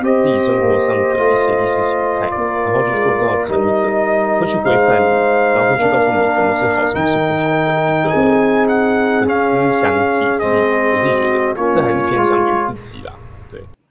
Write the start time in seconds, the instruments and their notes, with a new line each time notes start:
0.00 tuba C4, trombone G4, horn C5, trumpet D#5
0.60 tuba A#3
1.17 tuba A3, trombone F4
2.30 horn A#4, trumpet D5
2.36 tuba A#3
2.91 tuba G#3
3.18 tuba A#3
3.48 tuba G3, trombone D#4, trumpet D#5
4.63 tuba G#3, horn C5, trumpet F5
5.76 tuba A#3, trombone D4, horn A#4
6.94 tuba D#3, trombone D#4, trumpet G5
8.07 horn G#4, trumpet G#5
8.14 tuba C4
8.68 trumpet F#5
9.25 trombone C#4, tuba C#4, trumpet F5
10.39 tuba G#3, trombone C4, trumpet D#5
11.00 horn F#4
11.56 tuba A#3, trombone C#4, horn F4, trumpet C#5
12.13 tuba G#3, trombone F4